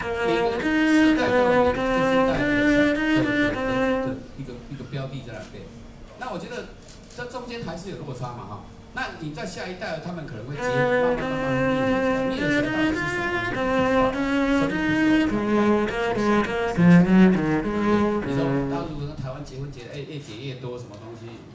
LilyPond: \new Staff \with { instrumentName = "cello" } { \time 4/4 \tempo 4 = 102 ais4 dis'4 b4 c'4 | d'4 dis'8 d'8 c'4 ais4~ | ais1~ | ais1~ |
ais2 b4 c'4~ | c'4 d'8 dis'8 f'4 c'4 | cis'4 dis'4 gis4 ais8 gis8 | ais8 f8 fis8 dis8 gis4 cis4 | }